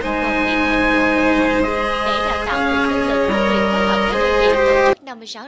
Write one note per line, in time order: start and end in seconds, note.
0.00 2.50 G#3
0.00 1.64 D#4
0.00 2.47 C5
0.00 1.62 G#5
1.62 3.28 G#4
1.62 2.45 D#5
2.46 3.27 C#4
2.46 4.12 C#5
2.46 2.87 F5
2.88 4.93 D#5
3.27 4.10 G3
3.27 4.11 A#4
4.11 4.93 G#3
4.11 4.52 G#4
4.11 4.93 C5
4.53 4.93 G4